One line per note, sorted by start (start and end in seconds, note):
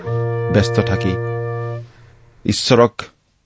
0.00 1.84 A#2
0.00 1.79 A#3
0.00 1.85 F4
0.00 1.84 D5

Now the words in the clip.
ব্যস্ত থাকি ঈশ্বৰক